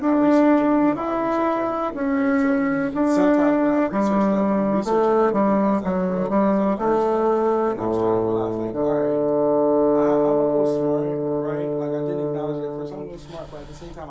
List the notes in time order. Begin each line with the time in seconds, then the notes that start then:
0.00 D4
0.96 E4
1.94 C#4
2.93 D4
3.91 G3
4.84 A3
5.32 G3
5.84 F#3
6.29 G3
6.77 A3
7.76 A2
8.73 D3